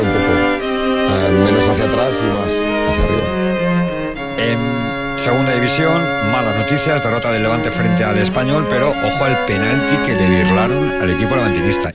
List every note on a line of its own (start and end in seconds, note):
0.00 0.59 B3
0.00 0.60 D4
0.00 2.38 G4
0.00 0.60 F5
0.60 1.19 C4
0.60 1.20 C4
0.60 1.19 D#5
1.20 1.77 B3
1.20 1.79 D4
1.20 1.78 D5
1.77 2.06 C4
1.77 2.09 C4
1.77 4.14 D#5
2.06 2.36 A#3
2.06 2.39 D4
2.36 3.25 G#3
2.36 2.96 D#4
2.36 2.68 G#4
2.68 2.96 A#4
2.96 9.50 G#4
2.96 4.15 C5
3.26 3.56 F#3
3.58 3.88 F3
3.89 4.15 D#3
4.14 7.41 C#3
4.14 8.61 C#5
4.14 8.30 F5
7.41 7.70 D#3
7.74 8.03 F3
8.03 8.32 F#3
8.32 8.89 G#3
8.32 8.91 D#5
8.61 8.90 C5
8.89 9.19 C#4
8.89 11.59 C#5
8.89 9.49 F5
9.20 9.50 B3
9.49 9.80 A3
9.49 10.10 C#4
9.49 10.09 F#5
9.80 10.08 G#3
10.08 10.67 F#3
10.08 11.29 F#4
10.08 10.68 A5
10.67 11.85 C#4
10.67 11.86 G#5
11.29 11.86 F4
11.59 11.86 B4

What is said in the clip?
un poco eh, menos hacia atrás y más hacia arriba. En Segunda división, malas noticias, derrota del Levante frente al Español, pero ojo al penalti que le birlaron al equipo levantinista.